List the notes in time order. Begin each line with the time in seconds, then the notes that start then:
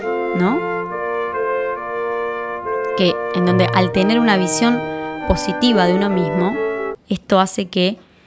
0.00 A3 C4 F4 F5
0.45 F3 F4 A4
0.89 A#3 A#4 D5
1.32 A3 C5
1.74 A#3 A#4 D5
2.63 A3 C5
3.06 A#3 A#4 D5
3.47 A#2
3.92 D#3 D#4 G5
4.82 D#4
5.19 B3 D4 B4
5.64 A3 F#4 F#5
6.08 G3 B4 E5
6.52 A3 C#4 A4
6.75 G4